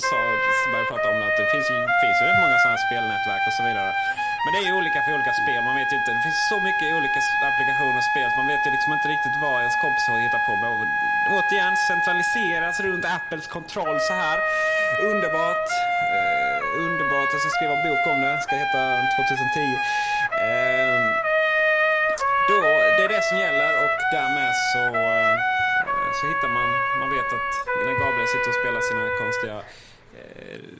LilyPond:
\new Staff \with { instrumentName = "trumpet" } { \time 4/4 \tempo 4 = 65 c''4 dis''4 f''4 g''4~ | g''8 gis''16 ais''16 gis''2.~ | gis''1~ | gis''2. dis''4~ |
dis''4 f''4 cis''4 f''4 | g''4 gis''4 e''4 dis''4 | cis''8 dis''8 e''4 fis''4 e''8 fis''8 | cis''2 b'2 | }